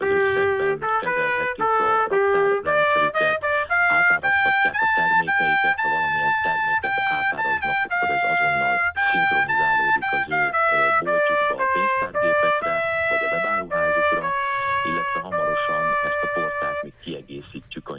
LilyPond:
\new Staff \with { instrumentName = "trumpet" } { \time 4/4 \tempo 4 = 114 g'4. a'8 b'4 a'4 | g'4 d''4 dis''8 d''8 f''4 | g''4 a''4 g''4 a''4~ | a''4 g''4 a''8 g''8 f''4~ |
f''4 g''4 a''4 g''8 f''8 | e''4 d''4 c''4 d''4 | e''2 d''4 cis''4~ | cis''4 d''2. | }